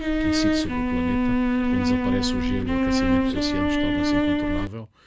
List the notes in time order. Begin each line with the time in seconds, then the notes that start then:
0.00 D#4
0.67 B3
2.66 C4
3.35 D4